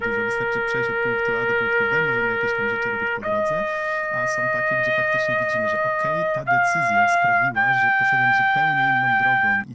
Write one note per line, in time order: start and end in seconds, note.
0.00 3.21 A#4
3.22 6.43 D#5
6.46 7.53 F5
7.54 9.64 G5